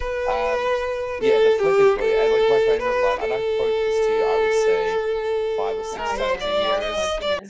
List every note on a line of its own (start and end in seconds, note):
0.00 1.20 B4
1.20 1.58 A4
1.58 1.98 G4
2.00 2.79 A4
2.79 3.19 B4
3.20 5.97 A4
5.97 6.17 A#4
6.17 6.37 C5
6.40 6.80 D5
6.80 7.20 D#5
7.21 7.39 D5